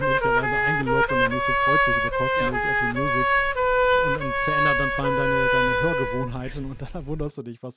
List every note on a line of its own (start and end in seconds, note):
0.00 0.20 C5
0.20 0.41 A#4
0.41 0.83 G#4
0.86 1.07 A#4
1.08 1.29 C5
1.29 2.11 C#5
2.11 2.52 C5
2.52 2.94 G#4
2.94 3.55 C#5
3.55 4.18 B4
4.19 5.03 C#5
5.03 6.29 B4